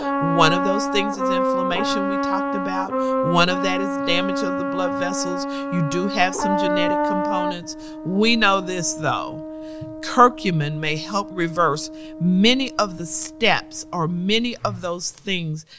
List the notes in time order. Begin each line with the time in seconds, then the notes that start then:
0.00 C#4
1.17 C4
1.76 C#4
2.88 C4
3.47 C#4
6.40 D4
7.55 D#4